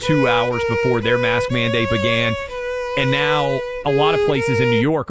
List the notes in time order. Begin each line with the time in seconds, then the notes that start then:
0.01 B4
0.50 A#4
1.02 B4
1.49 C#5
2.48 B4
3.86 G#4
4.34 A#4